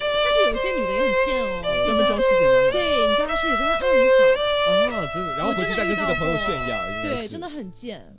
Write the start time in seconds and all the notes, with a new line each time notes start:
0.00 D5
0.53 C5
1.63 D5
2.17 C5
2.71 D5
3.28 E5
3.81 C5
4.35 D5
4.91 E5